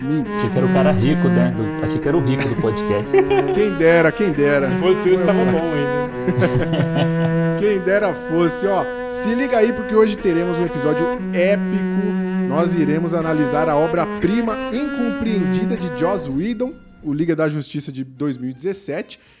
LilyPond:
\new Staff \with { instrumentName = "cello" } { \time 4/4 \tempo 4 = 118 ais8 gis8 fis4 f4 dis4 | cis4 gis4 cis4 cis'8 b8 | ais8 gis8 fis8 gis8 fis4 b4 | b,4 e2 b4~ |
b1 | ais4 b4 fis2~ | fis2 b4 ais8 gis8 | ais8 c'8 cis'4 fis4 b4 | }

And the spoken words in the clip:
mim. Achei que era o cara rico, né? Do, achei que era o rico do podcast. Quem dera, quem dera. Se fosse isso, Não é bom ainda. Quem dera fosse, ó. Se liga aí, porque hoje teremos um episódio épico. Nós iremos analisar a obra-prima incompreendida de Joss Whedon, o Liga da Justiça de 2017.